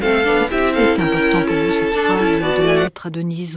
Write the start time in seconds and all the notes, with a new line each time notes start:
0.00 A3 C4 A4 F5
0.23 B3 D4
0.49 C4 E4 G4 E5
0.73 A4 F5
0.97 C#4 A#4 G5
1.46 A4 A5
1.93 D4
2.18 C#4 E4
2.41 B3 F#4 D5
2.62 A3 G#5
2.77 F#5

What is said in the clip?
Est-ce que ça a été important pour vous, cette phrase de la lettre à Denise